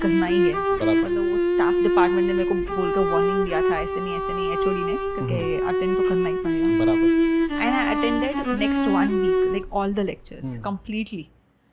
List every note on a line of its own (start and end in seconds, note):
0.00 0.27 E4
0.27 0.53 F4
0.53 0.79 G4
0.81 1.05 E4
1.05 2.66 F4
2.67 3.47 G4
3.50 3.74 F#4
3.74 5.35 G4
5.40 6.44 F#4
6.44 7.49 E4
7.49 8.29 D4
8.32 8.44 C#4
8.44 8.57 B3
8.57 9.08 C#4
9.08 9.62 F#4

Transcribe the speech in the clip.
करना ही है. मतलब वो staff department ने मेरे को बोल के warning दिया था ऐसे नहीं ऐसे नहीं HOD ने करके attend तो करना ही पड़ेगा. बराबर. and I attended next one week, like all the lectures completely.